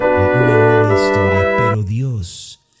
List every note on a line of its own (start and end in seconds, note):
0.00 0.43 B3
0.00 1.30 D4
0.00 0.88 F#4
0.00 0.88 B4
0.45 0.86 A3
0.86 1.74 G3
0.86 1.74 B4
0.86 1.74 E5
1.33 1.74 E4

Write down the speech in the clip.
eh, una nueva historia, pero Dios,